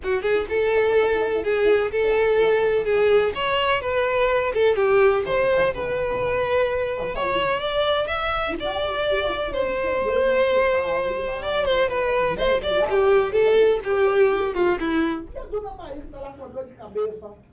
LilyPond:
\new Staff \with { instrumentName = "violin" } { \time 4/4 \tempo 4 = 126 fis'8 gis'8 a'2 gis'4 | a'2 gis'4 cis''4 | b'4. a'8 g'4 c''4 | b'2. cis''4 |
d''4 e''4 d''2 | c''1 | d''8 c''8 b'4 c''8 d''8 g'4 | a'4 g'4. f'8 e'4 | }